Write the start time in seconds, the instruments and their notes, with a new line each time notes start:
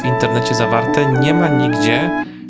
0.00 tuba C#4, trombone E4, horn A4, trumpet A5
1.13 tuba D4, trombone D4, trumpet F#5
1.68 trombone E4, trumpet G#5